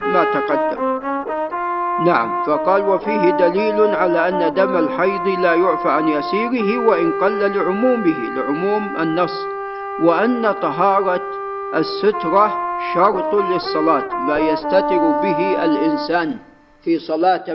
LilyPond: \new Staff \with { instrumentName = "trombone" } { \time 4/4 \tempo 4 = 119 gis'4 dis'8 c'8 cis'8 dis'8 f'4~ | f'4 dis'4 d'4 dis'4~ | dis'8 d'8 c'4 f'2~ | f'4 g'2.~ |
g'1~ | g'1 | f'2 dis'8 f'8 g'4 | f'8 dis'8 d'2. | }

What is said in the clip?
ما تقدم. نعم فقال وفيه دليل على أن دم الحيض لا يعفى عن يسيره وإن قل لعمومه لعموم النص وأن طهارة السترة شرط للصلاة ما يستتر به الإنسان في صلاة